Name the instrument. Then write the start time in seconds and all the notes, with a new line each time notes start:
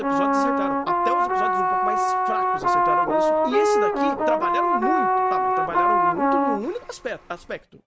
trombone
0.00 C#4
0.86 F4
1.29 F#4
2.63 F4
3.09 D#4
3.51 G#4
3.94 C#4
4.19 D#4
4.40 F4
4.81 F#4
5.73 F4
6.16 C#4